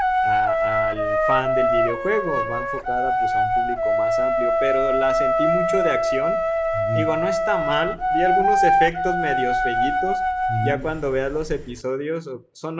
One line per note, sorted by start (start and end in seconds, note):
0.00 0.47 F#5
0.47 0.94 E5
0.95 1.42 D#5
1.43 1.87 E5
1.87 2.81 C#5
2.83 3.75 F#5
3.75 7.97 E5
7.98 8.42 F#5
8.42 8.89 G5
8.93 10.80 F#5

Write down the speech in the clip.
al fan del videojuego, va enfocada pues a un público más amplio, pero la sentí mucho de acción. Digo, no está mal, vi algunos efectos medios fellitos, ya cuando veas los episodios, son